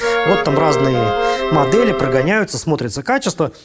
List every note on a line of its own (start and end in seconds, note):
0.00 0.45 A#3
0.00 0.23 A#4
0.00 0.44 C#5
0.00 0.44 F5
0.23 0.46 G#4
0.44 0.67 C4
0.44 0.92 G4
0.44 2.27 C5
0.44 0.90 E5
0.67 0.90 A#3
0.92 1.15 G#3
0.92 1.38 G#4
0.92 1.37 F5
1.15 1.34 A#3
1.34 2.26 C4
1.34 2.27 G4
1.34 2.27 E5